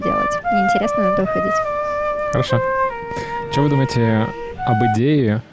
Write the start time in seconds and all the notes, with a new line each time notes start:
0.00 D5
0.43 F5
0.82 D5
1.24 D#5
1.64 D5
2.48 C5
2.89 A#4
4.55 F#5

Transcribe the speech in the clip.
делать. Неинтересно, надо уходить. Хорошо. Что вы думаете об идее,